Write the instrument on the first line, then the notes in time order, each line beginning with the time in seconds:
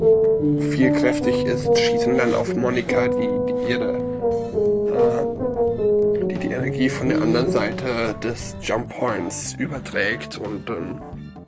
tuba
0.00 A3
0.39 D3
0.81 D4
1.21 B3
1.64 A#3
2.45 F#3
2.88 B3
4.20 A#3
4.53 G#3
4.95 A#3
5.39 B3
5.56 A#3
5.77 G#3
6.18 F#3
6.59 C#3
7.04 D#3
7.21 E3
7.45 F#3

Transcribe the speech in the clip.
viel kräftig ist, schießen dann auf Monika, die, die ihre äh, die die Energie von der anderen Seite des Jump Points überträgt und ähm,